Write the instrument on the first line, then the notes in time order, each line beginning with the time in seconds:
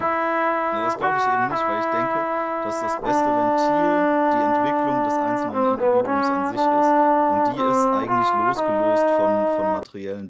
trombone
0.00 E4
1.02 F#4
1.50 E4
3.05 D4
5.52 C4
5.79 B3
6.05 C#4
6.55 D4
7.56 C4
8.07 F4
8.56 D#4